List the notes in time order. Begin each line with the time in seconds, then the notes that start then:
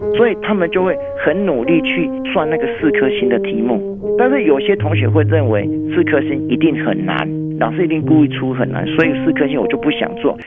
0.00 G#3
0.79 C#4
1.62 C4
2.39 A#3
2.80 G#3
3.17 G3
4.01 G#3
4.78 G#2
5.60 D#3
8.01 C3
8.78 D#3
9.01 C4
9.59 A#3